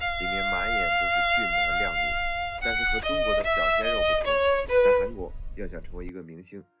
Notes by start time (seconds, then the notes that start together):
0.00 F5
2.60 F#5
3.02 D#5
3.43 E5
3.83 D#5
4.24 C#5
4.68 B4